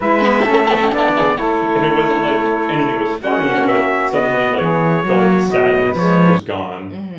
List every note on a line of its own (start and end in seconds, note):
0.00 0.46 G#3
0.00 0.22 E4
0.00 0.42 B4
0.00 0.92 E5
0.22 0.44 B3
0.42 0.91 A3
0.42 0.67 C#4
0.42 1.11 A4
0.69 0.80 B3
0.80 0.90 C#4
0.90 1.38 B3
0.90 1.34 D4
0.90 1.37 D5
1.15 1.38 G#4
1.34 3.21 A3
1.34 3.18 E4
1.34 3.20 A4
1.34 3.21 C#5
3.20 4.12 A#3
3.20 4.10 C#4
3.20 4.57 F#4
3.20 3.66 F#5
3.66 4.12 E5
4.10 5.02 B3
4.10 4.58 B3
4.10 4.57 D#5
4.57 5.03 E3
4.57 5.04 G#4
4.57 5.49 C#5
5.03 5.49 F#3
5.03 5.49 A#3
5.03 5.84 F#4
5.49 5.94 B2
5.49 5.94 F#3
5.49 5.96 D#5
5.85 6.40 B4
5.94 6.40 F3
5.94 6.40 G#3
5.94 6.40 C#5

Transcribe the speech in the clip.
and it wasn't like anything was funny, but suddenly like it felt like the sadness was gone, Mhm.